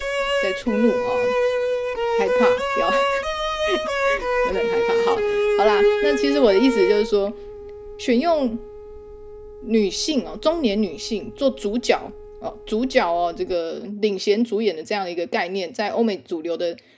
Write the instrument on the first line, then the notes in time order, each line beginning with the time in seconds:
violin
0.00 C#5
0.66 B4
1.94 A#4
2.26 B4
2.58 C#5
3.23 D#5
3.87 C#5
4.20 B4
4.53 A#4
5.16 G#4
6.47 A#4
7.09 G#4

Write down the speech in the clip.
在触怒啊，害怕，不要，真的很害怕。好，好啦，那其实我的意思就是说，选用女性哦，中年女性做主角哦，主角哦，这个领衔主演的这样的一个概念，在欧美主流的